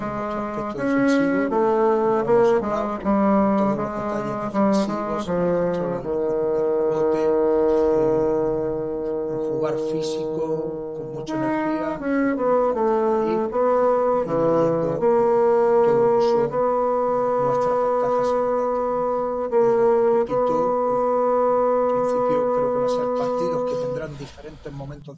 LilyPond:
\new Staff \with { instrumentName = "bassoon" } { \time 4/4 \tempo 4 = 80 gis4 cis'4 a4 ais8 gis8 | g4 gis4 g8 gis8 f4 | dis1~ | dis2. dis'4 |
cis'8 b8 a4 b4 e4 | ais2 b2~ | b2 ais4 b4~ | b1 | }